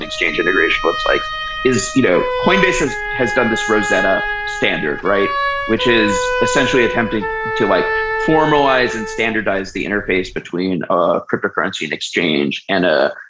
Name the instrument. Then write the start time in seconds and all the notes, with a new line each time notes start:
oboe
0.00 D#5
2.12 B4
2.85 G#4
5.04 C#5
5.78 B4
7.20 A4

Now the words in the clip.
exchange integration looks like is, you know, Coinbase has, has done this Rosetta standard, right? Which is essentially attempting to like formalize and standardize the interface between a cryptocurrency and exchange and a,